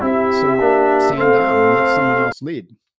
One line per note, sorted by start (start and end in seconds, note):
0.00 0.58 C4
0.00 0.58 E4
0.00 1.16 G4
0.00 1.19 E5
0.59 1.15 A#3
0.59 1.15 D4
1.15 2.31 A3
1.15 2.31 C4
1.15 2.32 A4
1.15 2.32 F5